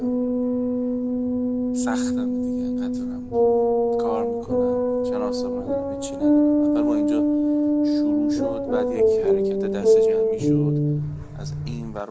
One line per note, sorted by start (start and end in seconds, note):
0.00 3.31 B3
3.31 4.47 A#3
4.48 5.64 B3
5.66 6.20 C#4
6.20 8.36 D4
8.38 8.67 C#4
8.68 8.96 B3
8.96 9.22 A3
9.22 9.80 G3
9.81 10.39 A3
10.40 10.98 D3